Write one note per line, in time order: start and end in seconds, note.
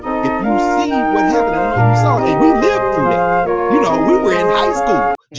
0.00 0.44 C4
0.00 0.43 D#4
0.00 0.43 A4
0.00 0.43 D#5
0.43 0.87 D4
0.43 0.87 F4
0.43 1.50 A#4
0.43 0.86 F5
0.87 1.30 D#4
0.87 1.73 D#4
0.87 1.33 G5
1.30 1.73 A#3
1.30 2.16 F5
1.55 1.77 C5
1.73 2.16 A#2
1.73 2.13 D4
1.73 1.96 A#4
1.96 2.17 G#4
2.13 2.36 C4
2.13 2.56 D#4
2.13 2.60 G4
2.13 3.02 D#5
2.36 2.57 A#3
2.58 2.79 G#3
2.58 3.42 G#4
2.58 3.46 C5
2.79 3.01 G3
3.01 3.42 F3
3.01 3.46 F5
3.42 3.85 A#3
3.42 3.85 F4
3.42 3.88 A#4
3.42 3.87 C#5
3.87 4.28 C4
3.87 4.30 D#4
3.87 4.10 G#4
3.87 4.73 D#5
4.10 4.30 A#4
4.28 4.71 G#3
4.28 5.15 G#4
4.28 4.70 C5
4.70 5.15 C#4
4.70 5.13 C#5
4.70 5.15 F5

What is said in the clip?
If you see what happened, and I know you saw it, and we lived through that. You know, we were in high school, yeah.